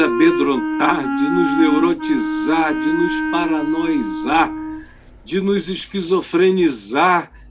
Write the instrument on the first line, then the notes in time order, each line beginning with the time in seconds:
clarinet
0.00 F4
0.52 D#4
0.99 C#4
1.96 D#4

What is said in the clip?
amedrontar, de nos neurotizar, de nos paranoizar, de nos esquizofrenizar,